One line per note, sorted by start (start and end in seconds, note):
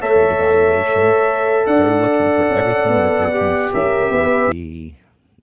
0.00 1.65 A3
0.00 3.30 A4
0.00 1.64 C#5
0.00 1.66 E5
1.66 2.48 D4
1.66 3.73 D5
1.66 3.72 F#5
2.49 2.88 C#4
2.88 3.70 B3
3.30 4.52 G4
3.73 4.10 C#4
3.73 4.14 A#4
3.73 4.52 E5
4.10 4.51 B3
4.10 4.52 B4